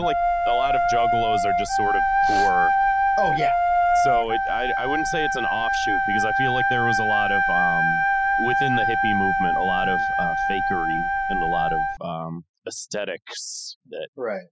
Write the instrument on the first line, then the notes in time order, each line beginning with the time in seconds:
flute
0.00 F5
1.67 G5
3.38 F5
4.27 G5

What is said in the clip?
like a lot of juggalos are just sort of poor. Oh yeah, So it, I I wouldn't say it's an offshoot because I feel like there was a lot of um within the hippie movement, a lot of uh, fakery and a lot of um aesthetics that right.